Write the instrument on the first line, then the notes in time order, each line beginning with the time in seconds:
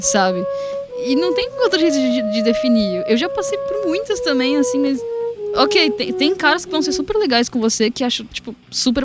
horn
0.00 C#5
0.89 B4
1.50 C#5
1.70 D#5
3.21 C#5
4.08 B4
4.94 A#4
5.35 G#4
5.99 F#4
6.40 F4
6.66 F#4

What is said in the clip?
sabe? E não tem outro jeito de, de definir. Eu já passei por muitas também, assim, mas. Ok, tem, tem caras que vão ser super legais com você, que acho, tipo, super